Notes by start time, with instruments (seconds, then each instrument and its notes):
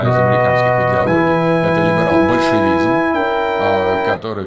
0.00 tuba B2, trombone F#4, horn B4, trumpet D#5
1.06 tuba E3, trombone E4, trumpet G#5
2.10 tuba E4
3.13 tuba C#4, horn A#4, trumpet G5